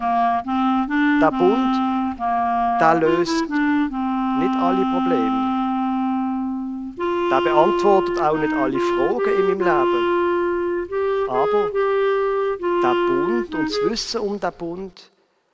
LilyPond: \new Staff \with { instrumentName = "clarinet" } { \time 4/4 \tempo 4 = 138 ais4 c'4 d'4 c'4~ | c'4 ais2 f'8 e'8 | d'4 c'2.~ | c'1 |
f'2. dis'4 | f'4 g'4 f'2~ | f'4 g'4 gis'4 g'4~ | g'4 f'2 dis'8 gis'8 | }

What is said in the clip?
Der Bund, der löst nicht alle Probleme. Der beantwortet auch nicht alle Fragen in meinem Leben. Aber der Bund und das Wissen um den Bund,